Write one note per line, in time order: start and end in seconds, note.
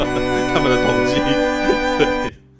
0.00 1.13 B2
0.00 2.29 D4
0.00 2.29 B4
0.00 1.15 F#5
1.14 2.29 B3
1.14 2.29 G5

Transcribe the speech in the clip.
他们的统计对。